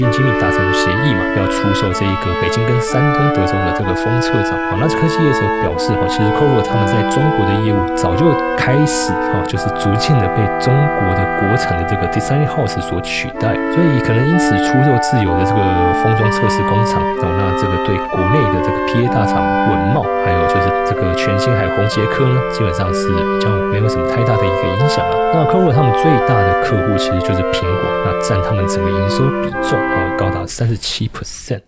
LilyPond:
<<
  \new Staff \with { instrumentName = "flute" } { \time 4/4 \tempo 4 = 63 d''4 e''2 fis''4 | gis''4 a''4 fis''4 g''4 | fis''2 e''2~ | e''2. fis''4 |
g''4 ais''4 a''2 | g''4 f''4 e''4 d''4~ | d''4 e''4 f''4 g''8 f''8 | e''4 d''2 c''4 | }
  \new Staff \with { instrumentName = "oboe" } { \time 4/4 a'4. b'8 cis''4 d''8 cis''8 | b'4 cis''4 b'2~ | b'8 c''8 b'8 a'8 g'2~ | g'2 a'2 |
d''2 dis''4 d''8 c''8 | b'4 d''4 c''2 | b'4 c''2 d''4~ | d''8 c''4. b'4 g'4 | }
  \new Staff \with { instrumentName = "clarinet" } { \time 4/4 fis'4 e'4 a'2 | e'2 dis'4 e'4~ | e'4 dis'4 b2~ | b2 e'4 d'4~ |
d'4 g'2 fis'4 | d'4 g'2 a'4 | g'2 a'4 g'4~ | g'8 a'16 ais'16 a'4 g'8 f'8 e'4 | }
  \new Staff \with { instrumentName = "bassoon" } { \time 4/4 d'4 cis'4 a4 d'4 | e'4 a4 b8 a8 g8 a8 | b2 e2~ | e2 cis'4 d'4 |
b8 a8 g4 c'4 d'4 | g4 b4 c'4 f4 | g4 c'8 b8 a4 b4 | c'4 f4 g4 c4 | }
>>